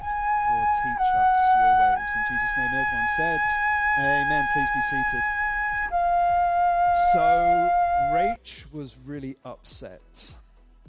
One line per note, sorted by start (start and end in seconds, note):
0.00 0.97 G#5
0.97 1.95 F#5
1.95 5.89 G#5
5.90 8.36 F5